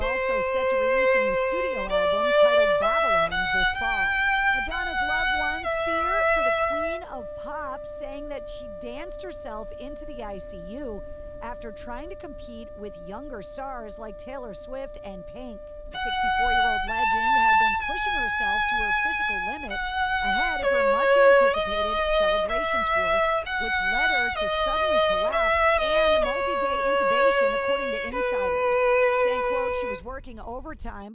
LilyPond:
\new Staff \with { instrumentName = "violin" } { \time 4/4 \tempo 4 = 64 c''2 d''4 e''8 fis''8 | g''4 fis''4 e''4. d''8~ | d''1~ | d''1~ |
d''4 fis''4 a''4 gis''4~ | gis''4 fis''4 cis''4 dis''4 | e''4 fis''4 dis''4 e''8 dis''8 | cis''2 b'2 | }